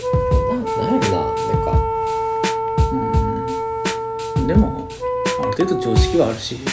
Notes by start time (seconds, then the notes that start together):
0.00 B4
0.60 A4
4.98 B4
5.59 F#4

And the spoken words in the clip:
ななんやろななんか。うん、でもある程度常識はあるし